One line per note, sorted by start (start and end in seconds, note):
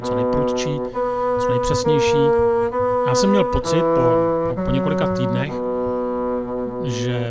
0.00 0.88 B2
0.93 1.83 B3
1.83 2.70 A#3
2.70 3.61 B3
3.63 4.54 E3
4.55 5.46 F#3
5.46 7.26 B2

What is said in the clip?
co nejprudčí, co nejpřesnější. Já jsem měl pocit po, po, po několika týdnech, že